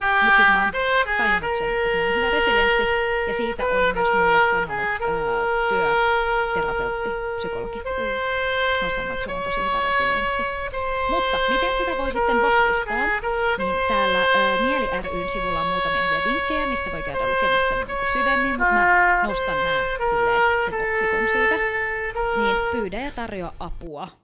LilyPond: \new Staff \with { instrumentName = "oboe" } { \time 4/4 \tempo 4 = 84 g'4 c''8 gis'8 ais'2~ | ais'4 b'8 ais'4 gis'8 ais'4~ | ais'2. c''4~ | c''4 cis''2 c''4~ |
c''4 ais'4 gis'8 ais'8 c''4~ | c''4 cis''2. | c''4 cis''4 f'4 c''4 | ais'4 a'2 ais'4 | }